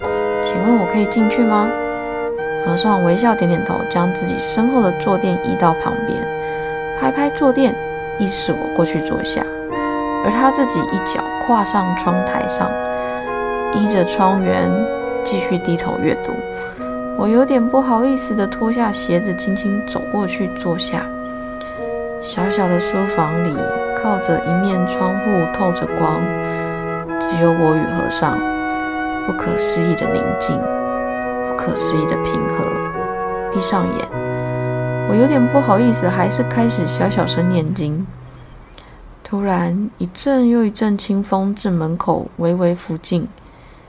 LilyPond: <<
  \new Staff \with { instrumentName = "trumpet" } { \time 4/4 \tempo 4 = 51 f''2 g''2~ | g''1~ | g''16 ais''2 gis''4.~ gis''16~ | gis''16 fis''2 dis''4.~ dis''16~ |
dis''2. e''4 | fis''4 dis''4 e''4 gis''4 | fis''4 e''4 dis''4 cis''4~ | cis''4 b'2. | }
  \new Staff \with { instrumentName = "horn" } { \time 4/4 b'8 ais'8 gis'8 ais'2~ ais'8~ | ais'1~ | ais'2~ ais'16 dis''4 gis'8.~ | gis'16 cis''8 b'8 ais'4 b'4.~ b'16~ |
b'1 | cis''4 b'2.~ | b'4. cis''4 b'4. | ais'4 fis'2. | }
  \new Staff \with { instrumentName = "trombone" } { \time 4/4 dis'4 d'4 dis'2~ | dis'1~ | dis'16 f'4 fis'2 f'8 dis'16~ | dis'16 cis'4 fis'2~ fis'8.~ |
fis'2. gis'4 | fis'2 gis'4 e'4 | fis'4 gis'8 fis'4. gis'4 | fis'8 e'8 dis'2. | }
  \new Staff \with { instrumentName = "tuba" } { \time 4/4 gis4 ais4 dis2~ | dis2.~ dis16 dis'8.~ | dis'16 d'4 dis'4 b4.~ b16~ | b16 ais4 fis4 b4.~ b16~ |
b2~ b8 ais8 gis4 | ais4 b4 e4 e'4 | dis'4 gis8 ais8 b4 e4 | fis4 b,2. | }
>>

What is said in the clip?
：“请问我可以进去吗？”和尚微笑点点头，将自己身后的坐垫移到旁边，拍拍坐垫，意示我过去坐下。而他自己一脚跨上窗台上，依着窗缘继续低头阅读。我有点不好意思的脱下鞋子，轻轻走过去坐下。小小的书房里，靠着一面窗户透着光，只有我与和尚。不可思议的宁静，不可思议的平和。闭上眼，我有点不好意思，还是开始小小声念经。突然，一阵又一阵清风自门口微微拂进，